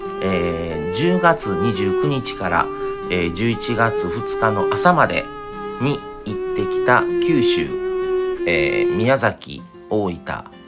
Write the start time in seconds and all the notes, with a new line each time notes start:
0.00 G4
0.70 A4
1.41 G4
1.74 F#4
2.09 G4
3.51 G#4
4.18 G4
4.87 G#4
6.28 F#4
6.96 F4
7.66 F#4
8.37 F4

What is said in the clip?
えー10月29日から、えー11月2日の朝まで に行ってきた九州、えー宮崎、大分、